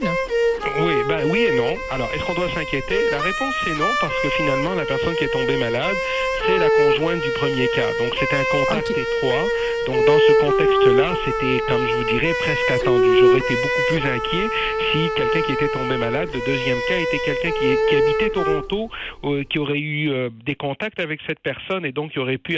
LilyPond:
\new Staff \with { instrumentName = "viola" } { \time 4/4 \tempo 4 = 103 c''8 ais'8 gis'4 ais'4 c''4~ | c''4 ais'8 dis''4 d''8 c''4 | ais'2 c''4 a'4 | ais'2 c''4 ais'4~ |
ais'4 a'4 g'4 a'4~ | a'4 b'4 fis'4 b'4 | a'1 | b'2 a'4. g'8 | }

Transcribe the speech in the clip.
là. Oui, ben oui et non. Alors, est-ce qu'on doit s'inquiéter? La réponse c'est non parce que finalement la personne qui est tombée malade, c'est la conjointe du premier cas. Donc c'est un contact étroit. Donc dans ce contexte-là, c'était comme je vous dirais presque attendu. J'aurais été beaucoup plus inquiet si quelqu'un qui était tombé malade, le deuxième cas était quelqu'un qui, qui habitait Toronto, euh, qui aurait eu euh, des contacts avec cette personne et donc qui aurait pu